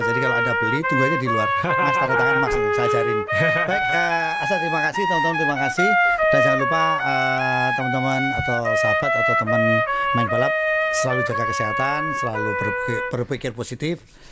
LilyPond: \new Staff \with { instrumentName = "trumpet" } { \time 4/4 \tempo 4 = 146 ais'2 c''4 cis''4 | c''4 ais'4 gis'2 | dis''4 fis''4 gis''2 | ais''4 gis''8 fis''8 f''4 dis''4 |
cis''4 fis''4 gis''4 fis''4~ | fis''4 dis''4 e''4 dis''4 | cis''4 dis''2 d''8 cis''8~ | cis''2 b'2 | }